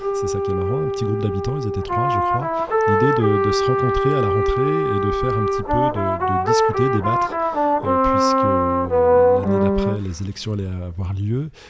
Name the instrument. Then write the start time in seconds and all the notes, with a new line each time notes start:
trombone
0.00 G4
1.88 F4
2.41 E4
2.70 A4
3.20 G4
5.67 D4
5.95 E4
6.20 F#4
6.45 A4
6.73 G4
7.03 F4
7.31 E4
7.54 D4
7.84 C4
8.88 B3
9.44 G3